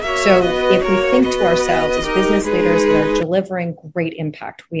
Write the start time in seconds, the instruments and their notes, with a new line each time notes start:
0.00 cello A#3, viola F#4, violin C#5 E5
0.40 cello B3, violin B4 D#5
0.81 cello A#3, violin A#4 C#5
1.02 violin C#5
1.22 cello B3, violin B4 D#5
2.02 cello D#4, viola G4, violin A#4
2.41 cello G#3, viola D#4, violin G#4 B4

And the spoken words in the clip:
So if we think to ourselves as business leaders that are delivering great impact, we